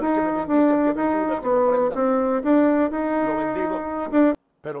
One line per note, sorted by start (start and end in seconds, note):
0.00 0.47 D#4
0.47 0.95 D4
0.95 1.42 D#4
1.42 1.90 B3
1.94 2.42 C4
2.43 2.90 D4
2.90 4.10 D#4
4.10 4.34 D4